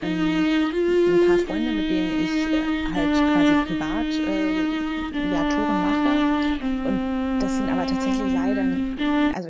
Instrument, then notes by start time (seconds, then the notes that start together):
viola
0.02 D#4
0.72 F4
1.47 D#4
2.94 D4
3.66 D#4
5.12 D4
6.60 C4
8.98 D4